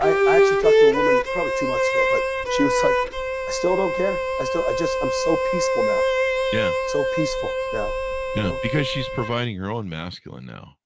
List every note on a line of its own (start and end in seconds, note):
0.01 0.62 G4
0.62 0.93 A4
0.93 1.23 B4
1.24 2.45 C5
2.45 3.06 B4
3.12 9.30 C5